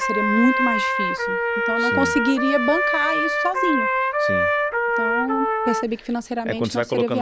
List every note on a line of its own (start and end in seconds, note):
0.00 1.18 C5
1.18 2.36 A#4
2.36 3.54 D5
3.54 4.13 C5
4.13 4.71 D5
4.72 5.28 A#4
5.28 5.87 A4